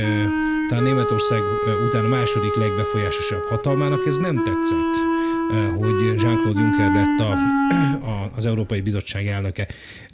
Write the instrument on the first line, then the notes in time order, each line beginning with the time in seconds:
clarinet
0.00 D#4
0.76 G#4
3.65 F#4
4.33 E4
5.79 F#4
6.15 E4
6.52 D4
7.27 C#4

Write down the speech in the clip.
talán Németország után a második legbefolyásosabb hatalmának ez nem tetszett, hogy Jean-Claude Juncker lett a, a, az Európai Bizottság elnöke.